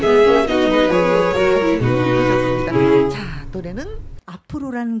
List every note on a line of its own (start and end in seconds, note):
0.00 0.25 G#3
0.00 0.23 B3
0.00 0.45 G#4
0.00 0.46 E5
0.23 0.47 A#3
0.23 0.45 C#4
0.47 0.88 B3
0.47 0.92 D#4
0.47 0.70 F#4
0.47 0.91 D#5
0.70 1.34 B4
0.88 1.33 F3
0.88 1.36 G#4
0.88 1.80 C#5
1.33 1.78 F#3
1.33 1.60 F#4
1.33 1.79 A#4
1.61 1.81 E4
1.79 2.69 B2
1.79 2.69 D#4
1.79 2.69 F#4
1.79 2.71 B4
2.69 3.19 C#3
2.69 3.14 C#4
2.69 3.14 E4
2.69 3.16 G#4